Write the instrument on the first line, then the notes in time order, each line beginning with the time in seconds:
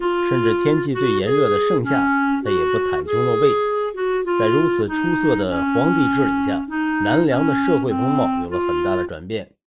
clarinet
0.00 F4
0.91 F#4
1.23 G#4
1.82 C#4
2.42 F#4
3.05 G#4
3.94 F#4
4.23 F4
4.85 D#4
5.46 C#4
6.67 D#4
7.27 C#4
7.86 C4
8.48 F4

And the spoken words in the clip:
甚至天气最炎热的盛夏，他也不袒胸露背。在如此出色的皇帝治理下，南梁的社会风貌有了很大的转变